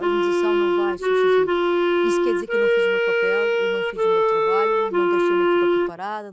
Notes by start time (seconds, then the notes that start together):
0.00 F4
0.99 F#4
1.45 F4
2.47 A#4
3.95 A4
4.91 F4